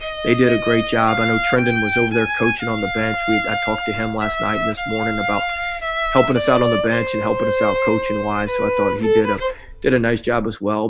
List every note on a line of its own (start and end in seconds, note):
0.00 1.06 D#5
1.07 1.57 F5
1.57 2.10 G5
2.11 2.59 G#5
2.59 4.18 F5
4.21 4.74 E5
4.76 5.81 F5
5.81 6.34 E5
6.34 6.87 D5
6.90 8.46 C5
8.46 8.99 B4
9.02 9.24 A4
9.24 9.37 B4
9.39 9.53 C5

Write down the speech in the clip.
they did a great job. I know Trendon was over there coaching on the bench. We I talked to him last night and this morning about helping us out on the bench and helping us out coaching wise. So I thought he did a did a nice job as well.